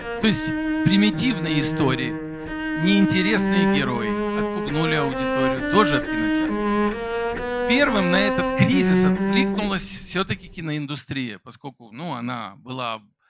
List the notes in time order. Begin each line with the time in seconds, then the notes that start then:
0.00 A#3
0.25 D#4
1.13 D#3
2.46 D#4
3.34 G3
3.79 G#3
4.70 A#3
5.12 C4
5.59 D4
6.05 D#4
6.48 G#3
6.91 A#3
7.37 B3
7.84 C4
8.71 F#3
9.16 G3